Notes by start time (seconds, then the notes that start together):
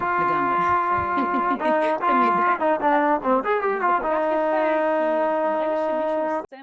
0.00 F4
1.60 D#4
2.00 F4
2.59 D#4
2.80 D4
3.23 C4
3.44 G#4
3.61 G4
3.81 F4
4.02 D#4